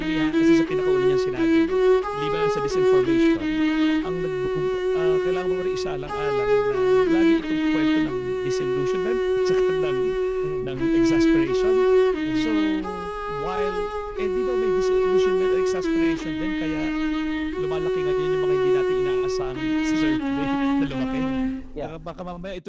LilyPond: \new Staff \with { instrumentName = "viola" } { \time 4/4 \tempo 4 = 89 dis'8 e'8 fis'4 e'8 fis'8 gis'4 | fis'8 e'8 dis'4 fis'2~ | fis'4 gis'4 fis'8 e'8 dis'4 | fis'1 |
e'4 fis'4 dis'4 gis'4~ | gis'4 fis'2~ fis'8 e'8 | dis'2 fis'2~ | fis'4 dis'4 cis'4 c'4 | }